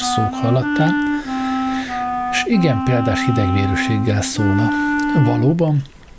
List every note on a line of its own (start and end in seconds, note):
0.00 0.31 B3
0.31 0.60 C4
0.60 1.22 D4
1.24 1.86 C4
1.86 2.47 B3
2.49 4.34 C4
4.34 5.55 D4